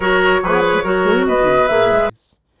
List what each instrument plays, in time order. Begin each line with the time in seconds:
0.00 bassoon F#3, clarinet F#4, oboe A#4, flute C#5
0.43 bassoon F3, clarinet G#4, oboe B4
0.83 bassoon F#3, clarinet F#4, oboe A#4
1.27 bassoon B3, oboe B4, flute D#5
1.67 bassoon A#3, clarinet G#4, flute E5
1.91 bassoon G#3